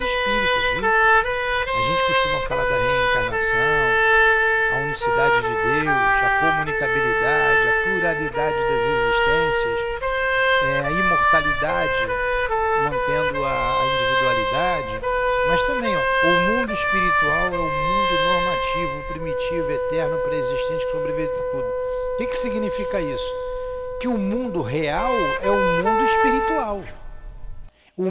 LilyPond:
\new Staff \with { instrumentName = "oboe" } { \time 4/4 \tempo 4 = 72 b'4 a'8 b'8 c''4 b'4 | a'2 ais'8 a'8 g'4 | a'2 ais'2 | c''4 d''4 c''8 b'8 a'8 b'8 |
c''2 b'4 c''4 | d''4 c''2 b'4~ | b'1~ | b'2 c''8 b'8 a'4 | }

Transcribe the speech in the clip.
espíritas, viu? A gente costuma falar da reencarnação, a unicidade de Deus, a comunicabilidade, a pluralidade das existências é, a imortalidade, mantendo a, a individualidade, mas também ó, o mundo espiritual é o mundo normativo, primitivo, eterno, preexistente, que sobrevive a tudo. O que, que significa isso? Que o mundo real é o mundo espiritual. O